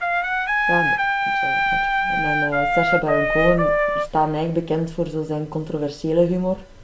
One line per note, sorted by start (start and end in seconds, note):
0.00 0.23 F5
0.23 0.47 F#5
0.47 0.98 G#5
0.98 2.51 G5
2.51 3.03 F5
3.07 3.57 D#5
3.57 4.09 D5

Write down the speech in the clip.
Ja, nee, ik vond, eh, vond het goed. En, eh, Sacha Baron Cohen staat mij bekend voor zo zijn controversiële humor.